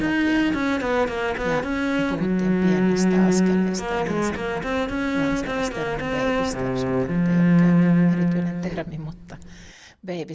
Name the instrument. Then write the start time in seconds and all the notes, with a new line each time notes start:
cello
0.00 D#4
0.53 C#4
0.81 B3
1.08 A#3
1.37 B3
1.63 C#4
2.18 F#3
3.78 A#3
4.07 G#3
4.35 A#3
4.63 C4
4.89 C#4
5.46 C4
5.71 A#3
6.00 C4
6.53 C3
7.07 F3